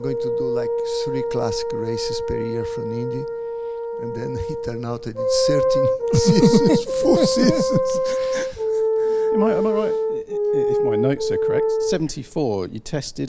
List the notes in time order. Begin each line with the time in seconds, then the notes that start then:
0.00 A#4
5.15 C5
5.99 A#4
6.86 C5
8.56 A4
10.27 G#4
11.16 A4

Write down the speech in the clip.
going to do like three classic races per year from Indy. And then it turned out I did 13 seasons, full seasons. Am I, am I right? If my notes are correct, 74, you tested